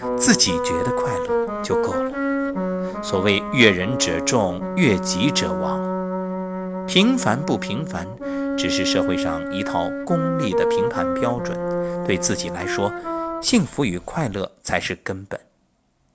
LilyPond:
\new Staff \with { instrumentName = "bassoon" } { \time 4/4 \tempo 4 = 143 b,4 b2 ais8 gis8 | ais8 c'8 cis'4 fis4 gis4~ | gis4 cis2 fis4~ | fis1~ |
fis2.~ fis8 cis'8~ | cis'1 | c'4 ais4 c'4 f4~ | f2 f'4 e'4 | }